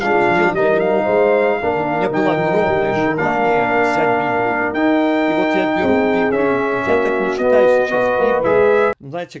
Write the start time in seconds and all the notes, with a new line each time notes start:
0.00 G#3 D4 F4 F5
0.28 F3
0.53 G3 D#4 A#4 D#5
0.79 F5
1.03 G#3 C5
1.61 A#3 D4 A#4
2.10 D#3 D#4 G5
2.35 F3
2.68 G3
2.92 D#3
3.17 A#3 D4 F5
4.73 D#4 G5
5.77 C4 G#4
6.30 C#4 E5
6.86 A#3 F#4
7.37 B3 D#5
7.90 F#4 B4
8.17 A#3
8.43 G#3 G#4 E5